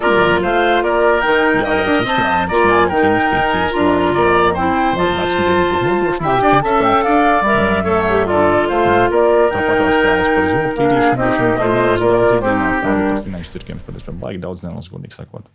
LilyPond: <<
  \new Staff \with { instrumentName = "flute" } { \time 4/4 \tempo 4 = 145 d''4 f''4 d''4 g''4~ | g''4 a''4 ais''8 gis''8 g''4~ | g''8 gis''8 ais''2 g''4 | a''2. g''4 |
a''8 g''8 f''4 e''2 | d''4 f''4 d''4 g''4~ | g''2 f''4 dis''4~ | dis''4 d''4 c''4 ais'4 | }
  \new Staff \with { instrumentName = "oboe" } { \time 4/4 ais'4 c''4 ais'2 | dis''2 d''4 ais'4~ | ais'2 d''4 c''4~ | c''2. e''8 d''8 |
e''4 d''2 cis''4 | a'4 c''4 ais'2~ | ais'2~ ais'8 gis'8 g'4 | c''4 ais'4 g'2 | }
  \new Staff \with { instrumentName = "clarinet" } { \time 4/4 f'2. dis'4 | ais'4 c''4 f'4 dis'4~ | dis'4 f'2 e'4 | f'2. g'4 |
a'2 ais'4 a'8 g'8 | f'2. dis'4~ | dis'2 d'4 dis'4 | f'2 dis'4 d'4 | }
  \new Staff \with { instrumentName = "bassoon" } { \time 4/4 ais4 a4 ais4 dis4 | dis'8 d'8 c'4 ais4 dis4 | dis'4 d'4 ais4 c'4 | f2 f'4 e'8 d'8 |
cis'4 d'4 g4 a4 | d4 a4 ais4 dis4~ | dis2 ais4 c'8 ais8 | a4 ais4 c'4 g4 | }
>>